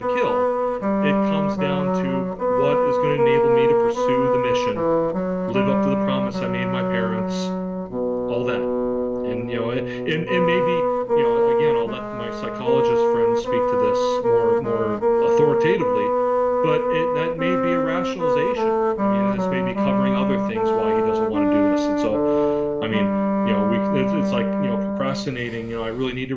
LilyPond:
\new Staff \with { instrumentName = "bassoon" } { \time 4/4 \tempo 4 = 76 b4 g4 fis4 b4 | ais4 b4 e8 fis8 g4 | fis2 b,2~ | b,4 b4 ais4 gis4 |
ais4 b4 ais8 gis8 ais4 | b2 c'4 b8 a8 | g8 fis8 g4 a4 d'4 | d4 g2. | }